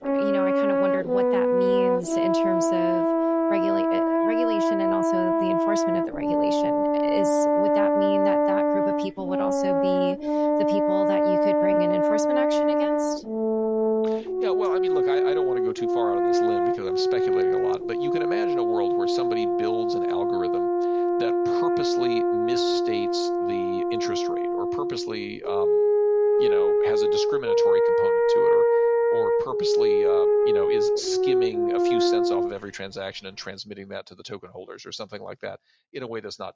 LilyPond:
\new Staff \with { instrumentName = "horn" } { \time 4/4 \tempo 4 = 59 cis'4 b4 e'2~ | e'2 d'2~ | d'4 cis'4 d'2~ | d'4 a4 fis'4. f'8~ |
f'8 fis'4 f'2~ f'8~ | f'1~ | f'4 gis'2 ais'4~ | ais'4 gis'4. fis'8 f'4 | }